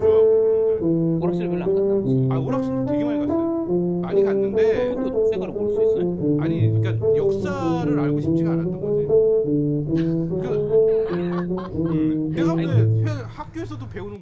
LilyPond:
\new Staff \with { instrumentName = "tuba" } { \time 4/4 \tempo 4 = 146 a2 e4 f4 | g4 c4 c'4 d'4 | e'4 f4 g4 a8 b8 | c'8 a8 fis8 gis8 a8 f8 d8 e8 |
a,4 a8 g8 fis8 e8 d4 | e4 fis8 gis8 a4 d4 | e4 fis8 gis8 a4 f4 | fis8 e8 dis4 e4 a,4 | }